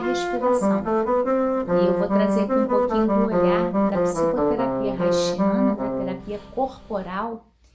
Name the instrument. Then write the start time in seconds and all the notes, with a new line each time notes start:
bassoon
0.00 F4
0.39 B3
0.60 G3
0.84 A3
1.05 B3
1.24 C4
1.66 F3
2.08 G3
2.47 C4
2.67 B3
2.89 A3
3.07 G3
3.31 F3
3.72 G3
3.93 F3
4.13 E3
4.35 D3
4.55 C3
4.98 F3
5.36 G3
5.76 C3